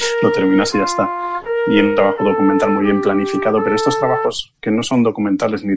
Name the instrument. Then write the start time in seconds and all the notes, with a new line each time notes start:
trombone
0.00 A#4
0.71 F4
1.45 A#4
2.16 A4
2.83 G4
3.56 A4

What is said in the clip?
lo terminas y ya está. Y un trabajo documental muy bien planificado, pero estos trabajos que no son documentales ni